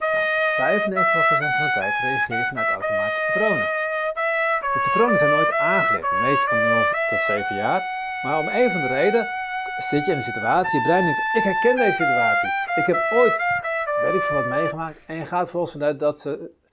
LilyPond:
\new Staff \with { instrumentName = "trumpet" } { \time 4/4 \tempo 4 = 130 dis''2 e''4 fis''4 | gis''4 fis''8 e''8 dis''2~ | dis''4 e''4 cis''4 d''4 | e''4 cis''4 d''4 e''4 |
fis''1~ | fis''2. a''4~ | a''4. g''8 f''4 g''8 f''8 | e''4 f''8 e''8 d''2 | }